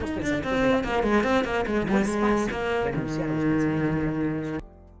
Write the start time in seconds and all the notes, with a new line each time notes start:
0.00 D#4
0.22 D4
0.43 C4
0.84 A#3
1.03 G#3
1.23 C4
1.44 A#3
1.66 G#3
1.88 G3
2.05 G#3
2.51 A#3
2.95 D#3